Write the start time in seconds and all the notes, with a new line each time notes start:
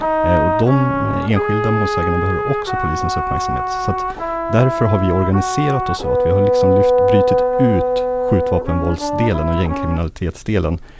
0.00 D#4
0.65 C#4
1.35 G#4
2.66 F#4
4.18 E4
5.32 F#4
6.01 B3
8.65 C#4
8.98 D4
9.31 E4
9.67 C#4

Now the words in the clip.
Eh, och de enskilda målsägarna behöver också polisens uppmärksamhet. Så därför har vi organiserat oss så att vi har liksom lyft, brytit ut skjutvapenvåldsdelen och gängkriminalitetsdelen